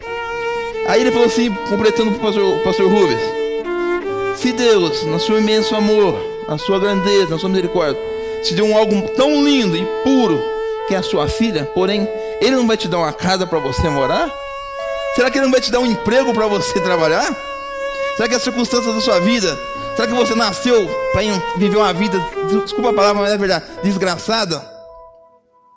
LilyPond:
\new Staff \with { instrumentName = "violin" } { \time 4/4 \tempo 4 = 82 ais'4 a'4 ais'4 a'4~ | a'4 f'8 g'8 a'2~ | a'4 b'4 a'2~ | a'1~ |
a'2~ a'8 b'4 cis''8~ | cis''4. ais'4 b'4 cis''8~ | cis''4. c''4 cis''4.~ | cis''8 c''8 ais'8 gis'8 ais'8 g'8 gis'4 | }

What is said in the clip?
Aí ele falou assim, completando para o pastor, pastor Rubens: Se Deus, no seu imenso amor, na sua grandeza, na sua misericórdia, te deu um algo tão lindo e puro, que é a sua filha, porém, ele não vai te dar uma casa para você morar? Será que ele não vai te dar um emprego para você trabalhar? Será que as circunstâncias da sua vida, será que você nasceu para viver uma vida, desculpa a palavra, mas é verdade, desgraçada?